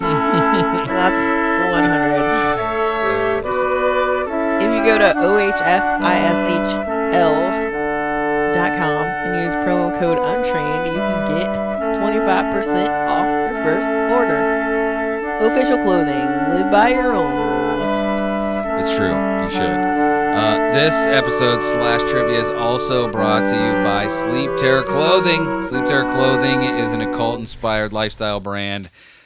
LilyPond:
<<
  \new Staff \with { instrumentName = "flute" } { \time 4/4 \tempo 4 = 70 a'4 e''4 fis''4 e''4 | d''4 e''4 fis''4 e''4~ | e''4 fis''2.~ | fis''8. e''2 fis''4 e''16~ |
e''4.~ e''16 fis''2~ fis''16~ | fis''8. e''2 fis''4 e''16~ | e''8. d''2~ d''16 b'4 | cis''2 b'2 | }
  \new Staff \with { instrumentName = "oboe" } { \time 4/4 e'4 a'4. d''8 cis''4 | b'4 a'8 g'8 fis'4 b'4 | a'2.~ a'8. b'16~ | b'4.~ b'16 a'2~ a'16~ |
a'2.~ a'8. b'16~ | b'4.~ b'16 a'2~ a'16~ | a'2. g'4~ | g'8 b'8 ais'4 fis'2 | }
  \new Staff \with { instrumentName = "clarinet" } { \time 4/4 cis'4 e'4 d'8 a'4 g'8 | fis'4 e'4 d'2 | cis'4 d'2.~ | d'4.~ d'16 cis'4 d'4 cis'16~ |
cis'4.~ cis'16 d'2~ d'16~ | d'4.~ d'16 cis'4 d'4~ d'16~ | d'16 cis'8 fis'2~ fis'16 d'4 | e'8 g'8 fis'8 e'8 d'2 | }
  \new Staff \with { instrumentName = "bassoon" } { \time 4/4 a4 cis'4 d'4 a4 | b4 cis'4 d'4 g4 | a4 d2 d'8. b16~ | b8. g4 a4 d4 a16~ |
a4.~ a16 d'4 cis'4 b16~ | b16 a8 g4 a8 g8 fis8 d8 a16~ | a8. d2~ d16 g8 fis8 | e4 fis4 b,2 | }
>>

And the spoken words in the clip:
That's 100. Uh, If you go to ohfishl.com and use promo code untrained, you can get 25% off your first order. Official clothing. Live by your own rules. It's true. You should. Uh, this episode slash trivia is also brought to you by Sleep Terror Clothing. Sleep Terror Clothing is an occult inspired lifestyle brand